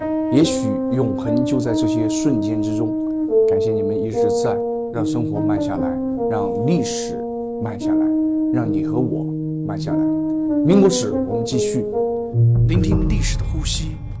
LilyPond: \new Staff \with { instrumentName = "tuba" } { \time 4/4 \tempo 4 = 146 dis'4 c'2 d'4 | dis'1 | a2 ais2 | dis4 dis'8 d'8 c'4 ais4~ |
ais2. dis'4~ | dis'4 dis2. | dis'4. d'8 c'8 b8 c'8 ais8 | gis4 ais4 ais,4 dis4 | }